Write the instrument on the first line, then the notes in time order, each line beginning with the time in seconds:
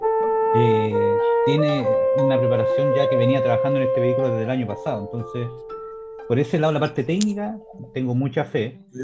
horn
0.01 A4
0.91 A#4
1.57 D5
1.83 C5
4.55 A4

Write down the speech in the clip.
eh, tiene una preparación ya que venía trabajando en este vehículo desde el año pasado. Entonces por ese lado la parte técnica tengo mucha fe